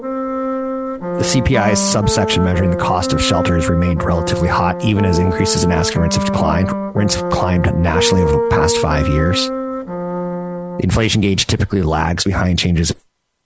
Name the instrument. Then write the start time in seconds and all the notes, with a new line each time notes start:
bassoon
0.00 C4
1.00 F3
1.52 G3
1.99 A3
2.50 F3
2.98 C4
3.95 F3
4.94 A3
5.93 G3
6.94 F3
7.92 A#3
8.87 C4
9.86 F3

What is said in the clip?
The CPI subsection measuring the cost of shelter has remained relatively hot, even as increases in asking rents have declined. Rents have climbed nationally over the past five years. The inflation gauge typically lags behind changes in